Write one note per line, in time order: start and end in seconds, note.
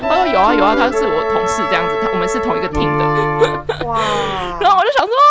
0.00 0.45 C#4
0.00 0.45 E4
0.00 0.46 E5
0.00 0.24 A5
0.25 0.47 G5
0.45 0.90 D4
0.45 0.68 F4
0.45 0.69 A4
0.45 0.89 F5
0.69 0.92 G4
0.69 0.91 B4
0.89 2.69 A3
0.89 2.74 A4
0.89 2.72 C#5
0.89 2.71 E5
2.69 3.60 D3
2.69 3.65 F4
2.69 3.63 A4
2.69 3.62 D5